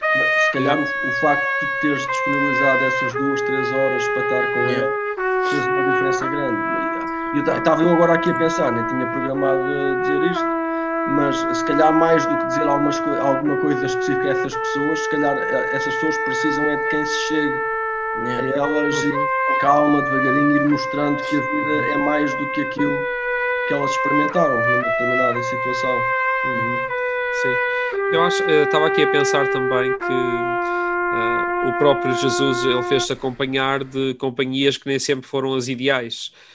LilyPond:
\new Staff \with { instrumentName = "trumpet" } { \time 4/4 \tempo 4 = 58 dis''8 cis''4. c''4 gis'4~ | gis'4 fis'4 e'2~ | e'4 fis'4 e'2~ | e'4 fis'4 a'2~ |
a'2 ais'8 c''8 d''4 | c''2 b'4 c''8 d''8 | e''8 c''4. b'4 g'4~ | g'4 f'2. | }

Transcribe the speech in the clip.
Se calhar o, o, facto de teres disponibilizado essas duas, três horas para estar com é. ele fez uma diferença grande. Eu estava eu agora aqui a pensar, nem tinha programado a dizer isto, mas se calhar mais do que dizer algumas, alguma coisa específica a essas pessoas, se calhar eh, essas pessoas precisam é de quem se chegue a elas uhum. e com calma, devagarinho, ir mostrando que a vida é mais do que aquilo que elas experimentaram numa determinada situação. Uhum. Sim. Eu acho, estava aqui a pensar também que uh, o próprio Jesus ele fez-se acompanhar de companhias que nem sempre foram as ideais,